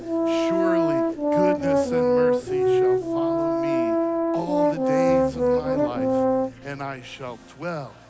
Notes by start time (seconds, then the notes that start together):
0.00 E4
1.16 D4
1.58 C#4
1.84 B3
2.46 F#4
3.01 E4
4.46 D4
4.74 C4
5.33 B3
5.62 C4
5.75 D4
5.94 C4